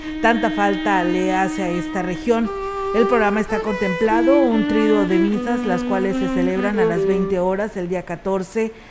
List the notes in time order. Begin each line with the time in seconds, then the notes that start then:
0.00 D#4
2.44 G4
3.48 A4
3.67 B4
4.09 E4
4.51 D4
5.09 E4
5.33 B3
6.09 C4
6.55 B3
6.74 A3
6.94 G3